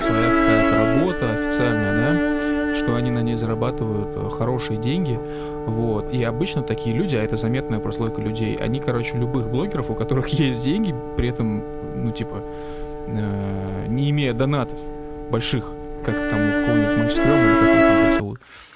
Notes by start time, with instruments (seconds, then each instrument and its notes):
0.00 cello C#4, viola E4, violin A4 E5
1.07 cello D4, viola D4, violin F#5
3.21 cello D3
16.09 cello D4
17.14 cello C#4, viola E4, violin E5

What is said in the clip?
своя какая-то работа официальная, да, что они на ней зарабатывают э, хорошие деньги, вот. И обычно такие люди, а это заметная прослойка людей, они, короче, любых блогеров, у которых есть деньги, при этом, ну, типа, э, не имея донатов больших, как там у какого-нибудь Мальстрёма или как его там, блядь, зовут.